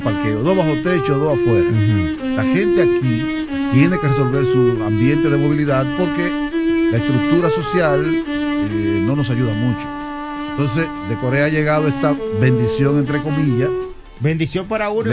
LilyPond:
\new Staff \with { instrumentName = "viola" } { \time 4/4 \tempo 4 = 138 d'4 dis'4 g'4 f'4 | dis'4 c'4 f'4 dis'4 | cis'4 gis'4 fis'4 e'4~ | e'4 d'2 e'4 |
d'4 a'8 gis'8 fis'8 e'8 d'4 | e'4 d'2.~ | d'2. cis'4 | a2 d'8 cis'8 fis'4 | }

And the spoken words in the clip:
parqueos, dos bajo techo, dos afuera. La gente aquí tiene que resolver su ambiente de movilidad porque la estructura social eh, no nos ayuda mucho. Entonces, de Corea ha llegado esta bendición, entre comillas. Bendición para uno